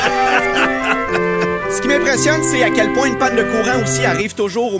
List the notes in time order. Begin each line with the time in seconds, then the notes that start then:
0.00 B3 G4 D5 G5
0.29 F5
0.54 C4 E5
0.80 A4 C5
0.95 A#4
1.06 F3 A4 D5
1.60 G3 G4 B4
1.84 F4
2.10 C3 E4 G4 C5
2.67 C4
3.17 G3 B3 D5
3.67 C3 C4 E5
3.95 B3